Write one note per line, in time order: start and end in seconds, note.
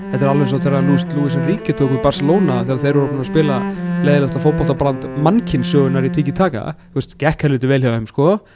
0.00 0.54 G3
0.55 1.06 F3
1.06 1.58 E3
1.58 2.11 A3
2.15 2.66 F#3
2.66 3.19 D3
3.24 3.74 G3
3.74 4.25 F3
4.25 4.78 E3
4.80 5.33 C3
5.37 6.44 F3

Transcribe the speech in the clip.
Þetta er alveg svo þegar Luis, Enrique tók við Barcelona þegar þeir eru búin að spila leiðilegsta fótballtabrand mannkinsögunar í tiki taka þú veist, gekk helviti vel hjá þeim sko